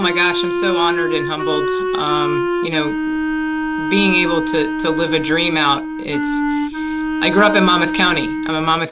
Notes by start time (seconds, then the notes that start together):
0.00 F4
1.36 F#4
2.05 F4
2.70 D#4
6.08 D4
6.70 D#4